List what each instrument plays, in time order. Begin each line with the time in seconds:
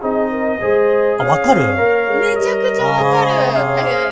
0.00 tuba C4, trombone D#4, horn G#4, trumpet D#5
0.30 horn A#4
0.60 tuba G#3, trombone G#4, horn C5
1.18 tuba C#4, horn C#5, trumpet F5
1.49 tuba C4
1.77 tuba A#3, trombone A#4
2.07 tuba G#3
2.35 tuba G3, trumpet D#5
2.95 tuba G#3, trombone G#4, horn C5
3.53 tuba C#4, horn C#5, trumpet F5
3.82 horn C5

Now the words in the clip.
あわかる？めちゃくちゃわかる。